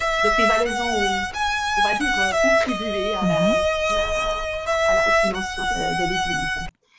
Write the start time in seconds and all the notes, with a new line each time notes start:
0.00 E5
0.65 F#5
1.34 G#5
2.00 F#5
2.32 E5
2.68 D#5
4.66 E5
5.34 F#5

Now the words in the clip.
Donc les Valaisans ont, on va dire, euh, contribué à mhm. au financement de, l'Église.